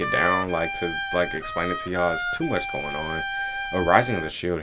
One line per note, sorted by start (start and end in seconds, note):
0.00 0.46 D5
0.48 1.41 G5
1.41 1.89 D#5
1.93 2.40 F5
2.40 4.32 G5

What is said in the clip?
it down, like to like explain it to y'all, it's too much going on. A Rising of the Shield